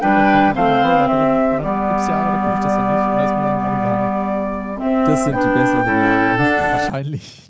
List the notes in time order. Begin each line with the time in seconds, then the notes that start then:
0.00 G3 D4 B4 G5
0.53 A3 C4 C5 F5
0.82 B3
1.07 C4 G4 E5
1.62 G3 B3 D5
4.76 C4 E5
5.31 B3 D4 G5
5.84 C#4 E4 A4
6.37 D4 F#5